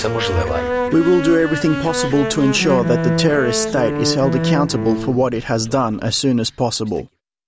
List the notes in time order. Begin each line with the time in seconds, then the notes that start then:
0.00 A#3
0.47 B3
0.92 C#4
1.42 D4
1.64 C#4
1.87 B3
2.12 A3
2.35 G#3
2.59 F#3
2.82 E3
3.31 A3
3.72 D3
4.21 E3
4.68 A2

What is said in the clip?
We will do everything possible to ensure that the terrorist state is held accountable for what it has done as soon as possible.